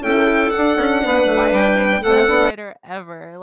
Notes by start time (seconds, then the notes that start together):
0.00 C#4 E4 A4 G5
0.50 D4 F#5
0.56 D4
0.77 C#4
1.04 B3 B4
1.25 A3
1.51 G3 G5
2.01 A3 C4 A4 F#5
2.27 B3 D4